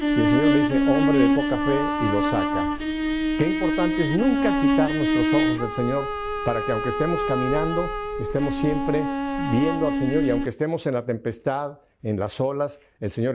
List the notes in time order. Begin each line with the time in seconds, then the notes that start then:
0.00 D4
0.69 C#4
1.38 D4
2.79 D#4
4.18 C#4
4.87 D#4
5.57 G#4
8.38 C#4